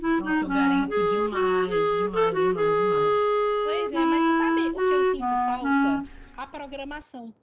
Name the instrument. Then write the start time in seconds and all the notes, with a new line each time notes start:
clarinet
0.00 E4
0.23 D#4
0.46 C#4
0.88 G#4
1.32 F#4
1.67 G#4
2.13 A4
2.32 F#4
2.54 G#4
3.92 E4
4.74 F#4
5.16 B3
5.60 C#4